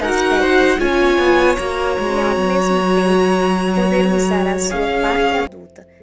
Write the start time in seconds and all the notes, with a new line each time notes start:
0.00 D#4 F#4 A#4 F#5
0.40 C5
0.78 C#4 F4 C#5 G#5
1.18 B3
1.56 A#3 F#4 A#5
1.98 G#3
2.36 F#3
4.69 C#4 G#4 F5